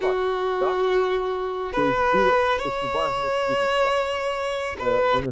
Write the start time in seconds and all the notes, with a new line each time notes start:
0.00 F#4
1.72 B4
2.58 C#5
4.78 B4